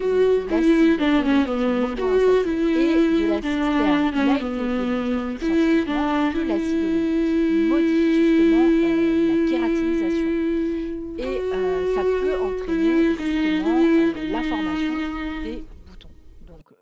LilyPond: \new Staff \with { instrumentName = "viola" } { \time 4/4 \tempo 4 = 123 fis'4 e'4 d'8 cis'8 b4 | fis'4 e'2 d'4~ | d'8 cis'8 b2 e'4 | d'4 e'2.~ |
e'1~ | e'2. fis'4~ | fis'2 e'4 dis'4 | e'4 dis'2. | }